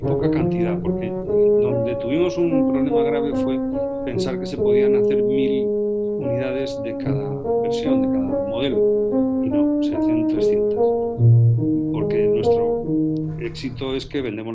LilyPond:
\new Staff \with { instrumentName = "tuba" } { \time 4/4 \tempo 4 = 145 cis8 dis8 f4 fis4 gis4 | cis'2 c'4 ais4 | c'4 cis'4 fis4 gis4~ | gis2. cis'4~ |
cis'4 cis4 ais4 c'4 | cis'4 gis4 c'4 d'4 | dis'4 gis4 ais4 ais,4 | dis4 gis4 ais4 dis4 | }